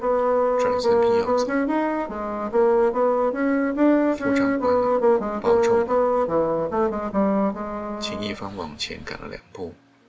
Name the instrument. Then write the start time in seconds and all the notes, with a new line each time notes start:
bassoon
0.00 B3
0.82 A#3
1.24 B3
1.46 C#4
1.67 D#4
2.09 G#3
2.51 A#3
2.92 B3
3.32 C#4
3.75 D4
4.19 C#4
4.59 B3
5.00 A#3
5.19 G#3
5.44 A#3
5.86 B3
6.27 E3
6.70 A3
6.90 G#3
7.12 G3
7.53 G#3